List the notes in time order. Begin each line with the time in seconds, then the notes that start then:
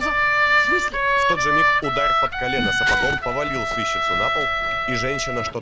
0.00 D5
0.92 C#5
1.36 D5
1.83 E5
2.31 F#5
3.21 E5